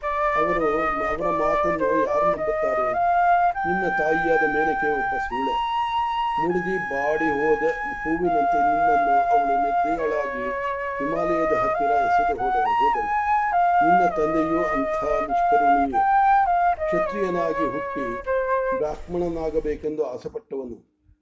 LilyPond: \new Staff \with { instrumentName = "flute" } { \time 4/4 \tempo 4 = 102 d''4 dis''4 d''4 c''8 d''8 | dis''4 f''4 g''2~ | g''4 ais''2 gis''4~ | gis''2 f''2~ |
f''4 cis''2 dis''4 | f''4 fis''8 ais''8 gis''4 f''4 | dis''2 f''4 g''4 | f''8 dis''8 cis''2 c''4 | }